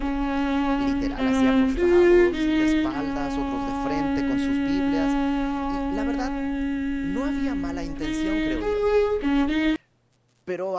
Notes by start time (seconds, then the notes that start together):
0.00 C#4
1.17 C4
1.77 F4
2.32 D#4
2.92 C#4
8.01 D#4
8.61 G#4
9.22 C#4
9.48 D#4